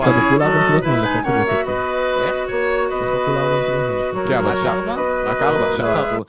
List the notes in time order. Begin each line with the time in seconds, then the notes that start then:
0.00 C#4 E4 G#4 C#5
0.39 F#3 F#4 A4 D#5
0.81 E4 B4 E5
0.87 G#3
1.02 D#4 G#5
1.23 A#3 C#4 C#5 F#5
1.46 F#4 E5
1.64 B3 B4 D#5
2.47 A#3 C#5
2.89 B3 B4 D#5
4.13 F#3 A#4 C#5
4.94 B3 B4 D#5
5.38 A#3
5.79 G#3 G#4 E5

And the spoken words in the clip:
מצב, הוא כולה 4 נקודות מעליך, איך הוא ב top 10? איך? שחר כולה 4 נקודות מעליך, איך הוא? כן, אבל רק ש- ארבע? רק ארבע. לא, שחר, אז הוא...